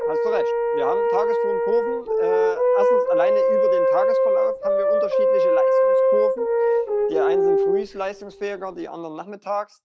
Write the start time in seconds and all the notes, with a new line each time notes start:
0.00 A#4
2.06 A4
2.56 B4
3.05 C5
4.62 D5
5.10 C5
6.37 A#4
6.87 G#4
7.10 G4